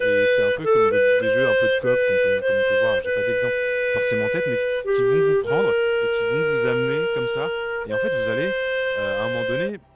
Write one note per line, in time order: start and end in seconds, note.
0.00 0.59 B4
0.63 0.91 A4
0.91 1.21 B4
1.21 1.81 C5
1.82 2.41 B4
2.41 3.01 C5
3.04 4.85 B4
4.85 5.44 G4
5.44 7.86 A#4
7.89 9.69 C5